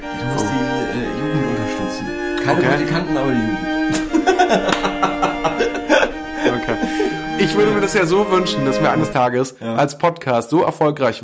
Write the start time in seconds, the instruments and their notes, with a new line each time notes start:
0.00 cello A#3, viola D4, violin A#4 G5
0.98 cello C4, viola D#4, violin G#4 G#5
2.04 cello D4, viola F4, violin A#4
3.04 cello D#4, viola D#4, violin G5
4.06 cello A#3, viola D4, violin F5
6.10 viola D#4, cello D#4, violin G5
7.11 cello D#3
8.13 cello G#3, violin C5 D#5